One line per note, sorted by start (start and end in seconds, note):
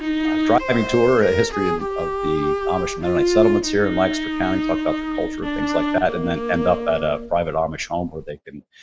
0.00 0.59 D#4
0.59 1.20 C5
1.21 1.51 A#4
1.51 1.80 G#4
1.80 3.01 G4
3.03 3.62 F4
3.62 5.42 D#4
5.42 6.03 D4
6.07 7.28 A#3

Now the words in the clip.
uh, driving tour, a history of the Amish Mennonite settlements here in Lancaster County, talk about their culture and things like that, and then end up at a private Amish home where they can